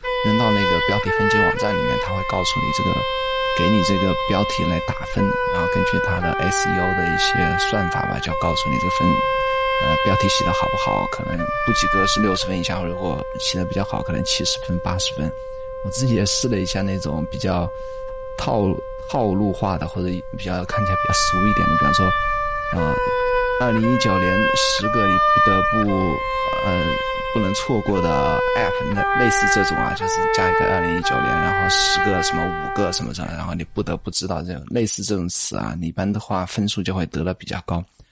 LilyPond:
\new Staff \with { instrumentName = "oboe" } { \time 4/4 \tempo 4 = 58 b'4 a'8 b'8 c''2~ | c''4 b'4 g'2 | c''2. d''4 | c''1~ |
c''1 | d''2 b'4 c''4 | d''4 c''2 b'4 | g'4 a'4 g'2 | }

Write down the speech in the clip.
扔到那个标题分析网站里面，它会告诉你这个。给你这个标题来打分，然后根据它的 SEO 的一些算法吧，就告诉你这个分，呃，标题写的好不好？可能不及格是六十分以下，如果写的比较好，可能七十分、八十分。我自己也试了一下那种比较套套路化的，或者比较看起来比较俗一点的，比方说，啊，二零一九年十个你不得不呃 不能错过的 App，那类似这种啊，就是加一个二零一九年，然后十个什么五个什么的，然后你不得不知道这种类似这种词啊，你一般的话分数就会得的比较高。